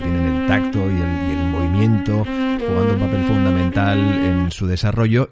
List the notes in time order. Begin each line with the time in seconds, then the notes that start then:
0.00 C4
0.72 C#4
2.24 C4
2.59 A#3
2.96 C4
3.72 C#4